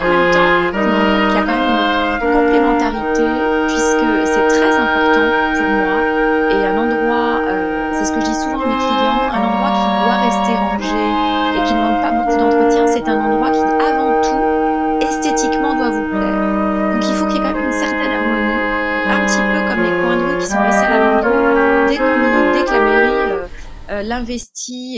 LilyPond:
<<
  \new Staff \with { instrumentName = "flute" } { \time 4/4 \tempo 4 = 82 c''4 dis''4 f''2 | g''1~ | g''2.~ g''8. gis''16~ | gis''8. ais''2 gis''4 f''16~ |
f''4.~ f''16 g''2~ g''16~ | g''2 dis''2 | c''2. cis''4 | dis''4 cis''4 c''4 ais'4 | }
  \new Staff \with { instrumentName = "oboe" } { \time 4/4 gis'4 ais'4 c''4 ais'4~ | ais'1~ | ais'2.~ ais'8. c''16~ | c''8. cis''2 c''4~ c''16~ |
c''8. ais'2.~ ais'16~ | ais'1 | gis'1 | g'4 f'8 g'8 gis'4 g'4 | }
  \new Staff \with { instrumentName = "clarinet" } { \time 4/4 f'4 dis'2 d'4 | dis'1~ | dis'1~ | dis'8. ais2 dis'4~ dis'16~ |
dis'8. d'4 dis'2~ dis'16~ | dis'1~ | dis'2. f'4 | ais8 c'8 cis'4 dis'8 f'8 g'4 | }
  \new Staff \with { instrumentName = "bassoon" } { \time 4/4 f4 g4 gis4 ais4 | dis1~ | dis2~ dis8. dis'4 c'16~ | c'8. g2 gis4~ gis16~ |
gis8. ais4 dis2~ dis16~ | dis2 g2 | gis2 g4 f4 | g8 a8 ais4 c'8 d'8 dis'4 | }
>>